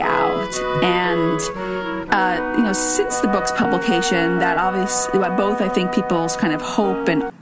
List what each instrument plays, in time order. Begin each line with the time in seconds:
0.00 bassoon E3, clarinet G#4, oboe B4, flute E5
0.49 bassoon B3, clarinet F#4, flute D#5
1.00 bassoon E3, clarinet G#4, flute C#5
1.53 bassoon F#3, clarinet F#4, oboe A#4
1.81 clarinet E4
2.06 bassoon B2, clarinet D#4, oboe F#4, flute B4
3.07 bassoon B3, clarinet B3, flute D#5
3.57 bassoon A#3, clarinet C#4, flute F#5
3.84 clarinet B3
4.08 clarinet C#4
4.36 flute E5
4.58 bassoon B3, clarinet B3, flute D#5
6.78 bassoon A#3, clarinet C#4
7.03 flute E5
7.19 flute F#5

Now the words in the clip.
out. And uh, you know, since the book's publication, that obviously both I think people's kind of hope and